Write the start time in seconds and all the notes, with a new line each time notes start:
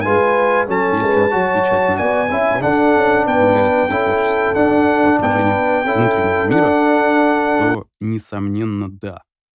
0.00 G#3 F4 B4 G#5
0.67 F#3 C#4 A4 A5
1.02 G#3 B4
1.30 F#3 F#4 C#5
1.97 B3 D5 G#5
2.30 C#4 E4 E5
2.60 D4 A4 F#5
2.96 C#4
3.26 B3 B4 G5
3.89 C#4 E4 A4
4.54 D4 F#5
5.20 B3 B4 G5
5.84 C#4 E4 A4
6.47 D4 F#5